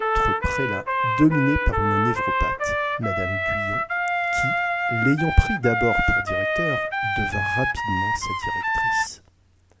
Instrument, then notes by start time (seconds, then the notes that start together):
trumpet
0.00 A4
0.41 B4
0.86 C5
1.30 B4
1.71 A4
2.15 C5
2.59 D5
3.02 E5
3.88 F5
5.17 G5
5.63 F5
6.26 D#5
6.91 G5
7.31 G#5
7.75 A#5
8.21 C6
8.42 A#5
8.63 A5